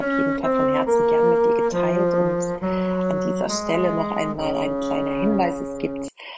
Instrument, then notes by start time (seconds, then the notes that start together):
bassoon
0.00 C#4
0.42 C4
0.86 A#3
1.72 F3
2.60 F#3
3.47 G#3
4.37 C#3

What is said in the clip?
auf jeden Fall von Herzen gern mit dir geteilt und an dieser Stelle noch einmal ein kleiner Hinweis. Es gibt